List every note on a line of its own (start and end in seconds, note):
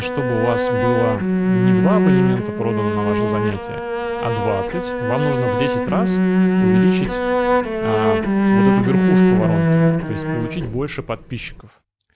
0.00 1.18 B3
1.18 2.36 F#3
2.37 3.53 G#3
3.53 4.71 A#3
4.72 5.87 B3
5.87 7.04 F#3
7.07 7.64 B3
7.64 8.23 A3
8.25 8.83 G3
8.84 9.40 F#3
9.40 9.98 E3
10.01 10.60 D#3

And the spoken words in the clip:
чтобы у вас было не два абонемента продано на ваше занятие, а 20, вам нужно в 10 раз увеличить а, вот эту верхушку воронки, то есть получить больше подписчиков.